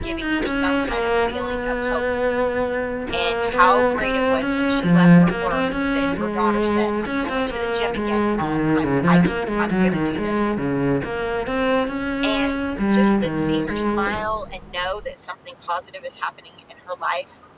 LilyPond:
\new Staff \with { instrumentName = "cello" } { \time 4/4 \tempo 4 = 136 e'8 dis'8 cis'4 ais4 b4~ | b2. ais4 | b4 c'4 cis'4 f4 | ais8 c'8 cis'4 gis2 |
cis'8 c'8 ais4 gis4 dis4 | cis8 f8 ais8 gis8 fis8 dis8 gis4 | cis4 ais4 c'4 cis'4~ | cis'4 g4 dis4 gis4 | }